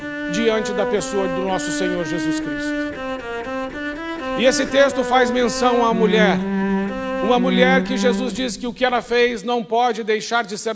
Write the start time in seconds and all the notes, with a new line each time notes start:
0.00 D4
0.48 B3
0.97 C4
1.50 D4
1.98 D#4
2.43 D4
2.95 C4
3.20 A#3
3.44 C4
3.73 D4
3.96 E4
4.19 C4
4.43 D4
4.69 C4
4.90 B3
5.42 C4
5.90 F#3
6.39 G3
6.89 C4
7.35 F#3
7.85 G3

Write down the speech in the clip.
diante da pessoa do nosso Senhor Jesus Cristo. E esse texto faz menção à mulher, uma mulher que Jesus diz que o que ela fez não pode deixar de ser